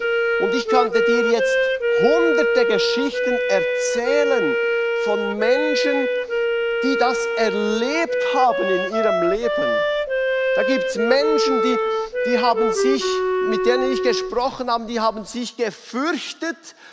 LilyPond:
\new Staff \with { instrumentName = "clarinet" } { \time 4/4 \tempo 4 = 134 ais'4. a'8 ais'4 c''4 | ais'2. b'4~ | b'4 ais'2. | b'2 ais'2~ |
ais'2 b'4 cis''4 | e''4 d''4. c''4.~ | c''8 ais'8 a'2 b'4 | a'8 g'8 fis'2. | }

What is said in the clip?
Und ich könnte dir jetzt hunderte Geschichten erzählen von Menschen, die das erlebt haben in ihrem Leben. Da gibt es Menschen, die, die haben sich mit denen ich gesprochen habe, die haben sich gefürchtet,